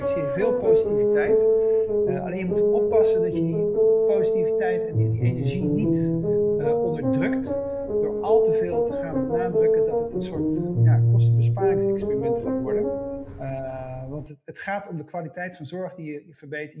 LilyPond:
\new Staff \with { instrumentName = "tuba" } { \time 4/4 \tempo 4 = 145 cis'4 b8 a8 gis4 a4~ | a8 gis8 fis4 gis4 a4 | e8 gis8 a2. | a,8 b,8 cis8 d8 e4 gis4 |
ais4 c'4 cis'4 gis4 | a4 ais8 cis'8 c'8 ais8 a4 | ais8 fis8 dis8 f8 ais,2 | g4 gis8 ais8 c'8 gis8 cis'4 | }